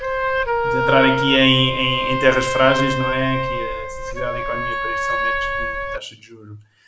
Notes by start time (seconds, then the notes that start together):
0.00 C5
0.46 A#4
1.39 C5
4.15 C#5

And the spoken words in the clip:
vamos entrar aqui em, em, em, terras frágeis, não é? Que a sensibilidade da economia para estes aumentos de taxa de juros